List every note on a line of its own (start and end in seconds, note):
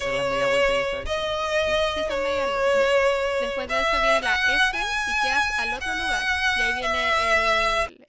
0.00 1.05 C#5
1.05 2.09 D#5
2.09 3.67 C#5
3.69 4.21 E5
4.22 4.72 F#5
4.72 5.78 G#5
5.81 6.82 F#5
6.82 7.87 E5